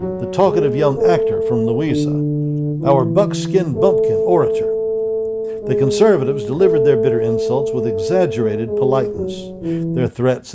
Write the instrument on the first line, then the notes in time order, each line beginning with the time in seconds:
tuba
0.00 F#3
0.45 G#3
0.96 A3
1.87 D3
2.79 E3
3.75 A3
5.61 G#3
6.58 A3
8.66 G#3
9.16 F#3
9.61 E3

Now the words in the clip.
the talkative young actor from Louisa, our buckskin bumpkin orator. The conservatives delivered their bitter insults with exaggerated politeness. Their threats